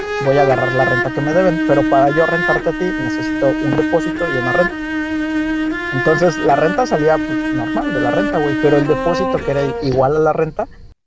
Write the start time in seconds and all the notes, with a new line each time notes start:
0.00 G#4
0.25 G4
0.53 F4
1.05 D#4
2.07 F4
2.59 D#4
4.17 F4
4.70 D#4
5.71 F4
6.24 D#4
6.52 D4
6.78 D#4
7.82 D4
8.34 D#4
8.85 C4
9.40 A#3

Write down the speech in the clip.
voy a agarrar la renta que me deben, pero para yo rentarte a ti, necesito un depósito y una renta. Entonces, la renta salía, pues, normal de la renta, güey, pero el depósito que era igual a la renta,